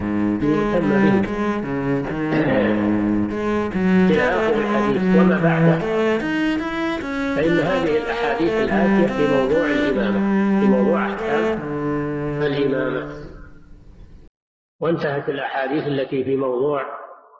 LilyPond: \new Staff \with { instrumentName = "cello" } { \time 4/4 \tempo 4 = 145 gis,4 gis4 g4 gis4 | cis4 dis4 gis,2 | gis4 fis4 b8 a8 gis4 | fis4 e4 a4 dis'4 |
e'4 cis'4 d'8 c'8 ais4~ | ais8 a8 g4 c'4 d'4 | g2. a4 | d1 | }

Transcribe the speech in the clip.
ليؤتم به. إلى آخر الحديث وما بعده فإن هذه الأحاديث الآتية في موضوع الإمامة في موضوع أحكام الإمامة. وانتهت الأحاديث التي في موضوع